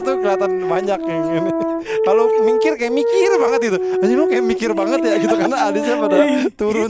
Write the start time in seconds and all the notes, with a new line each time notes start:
0.00 F#4
0.92 E4
1.85 A4
2.80 A#4
3.67 F#4
4.61 E4
5.54 D4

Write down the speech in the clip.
tuh kelihatan banyak yang ini. Kalau mikir kayak mikir banget itu anjing lu kayak mikir banget ya gitu karena alisnya pada turun